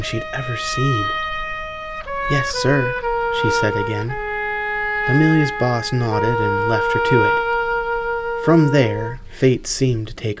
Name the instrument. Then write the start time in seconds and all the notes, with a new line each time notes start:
oboe
0.00 D#5
2.05 C#5
2.53 B4
3.02 A#4
4.08 G#4
6.10 A#4